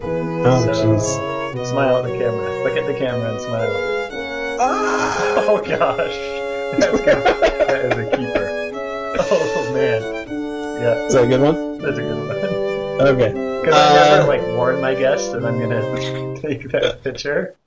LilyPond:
<<
  \new Staff \with { instrumentName = "violin" } { \time 4/4 \tempo 4 = 117 b'2 cis''4 dis''4 | cis''2 dis''4 f''4 | fis''4 gis''2 f''4~ | f''1 |
gis''4 e''4 a''4 g''8 fis''16 g''16 | fis''2. d''4~ | d''2 e''4 c''4 | d''2 c''2 | }
  \new Staff \with { instrumentName = "horn" } { \time 4/4 gis'2~ gis'8 ais'8 b'4 | ais'2 b'2 | ais'4 gis'4 c''4 cis''4~ | cis''1 |
d''4 cis''2. | a'2. fis'4 | b'2 c''4 e'4 | c''4 b'4 g'2 | }
  \new Staff \with { instrumentName = "horn" } { \time 4/4 b4 e'2 fis'4~ | fis'2. gis'4 | cis'4 dis'4 gis'2~ | gis'1~ |
gis'2 a'4. e'8 | d'2. a4 | g'2. a'4~ | a'4 g'8 f'8 dis'2 | }
  \new Staff \with { instrumentName = "tuba" } { \time 4/4 e2 cis4 b,4 | fis2 b4 ais8 gis8 | ais4 c'4 gis4 cis'4~ | cis'1 |
b4 cis'2 a4 | d'2. d4 | g2 c'8 b8 a8 g8 | f4 g4 c2 | }
>>